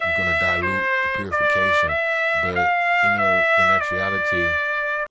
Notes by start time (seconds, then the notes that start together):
0.00 E5
0.61 C5
1.30 D5
1.88 E5
2.55 F5
3.18 E5
3.80 D5